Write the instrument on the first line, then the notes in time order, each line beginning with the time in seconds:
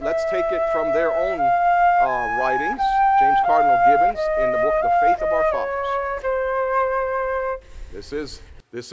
flute
0.00 E5
1.37 F5
2.05 G#5
2.77 G5
3.43 F5
4.13 D#5
4.82 F5
5.17 D#5
5.51 C#5
6.22 C5